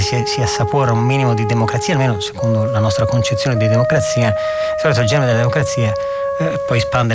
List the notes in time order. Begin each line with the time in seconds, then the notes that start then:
0.00 G#4
2.35 C#5
3.52 D#5
5.28 C#5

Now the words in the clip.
si, si, assapora un minimo di democrazia, almeno secondo la nostra concezione di democrazia, di solito il germe della democrazia eh, poi spande